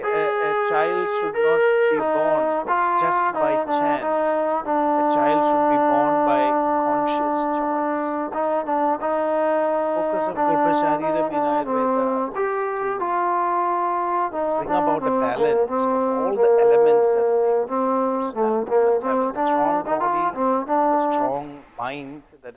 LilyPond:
\new Staff \with { instrumentName = "trombone" } { \time 4/4 \tempo 4 = 90 gis'2 ais'4 dis'4 | f'4 dis'8 d'8 dis'4 d'4~ | d'1~ | d'8 dis'8 d'8 dis'2 d'8~ |
d'8 dis'8 d'8 c'4 g'4 f'8~ | f'4. dis'8 d'8 c'8 ais8 c'8~ | c'8 ais2 c'4 a8 | ais8 c'8 d'8. dis'16 f'8 c'8 d'4 | }